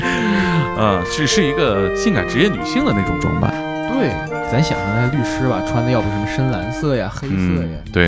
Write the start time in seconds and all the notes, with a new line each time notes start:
0.00 F3 F4 A4 C5
0.84 A#3 A#4 D5
1.28 A3
1.72 G3 G4 D#5
2.16 F3
2.54 D#3 F4 F5
3.03 D3
3.42 D#3 D#4 G5
4.27 A#3 D4 F5
5.12 D#4 G5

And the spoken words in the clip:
嗯，是是一个性感职业女性的那种装扮，对，咱想象那些律师吧，穿的要不什么深蓝色呀、黑色呀，嗯对。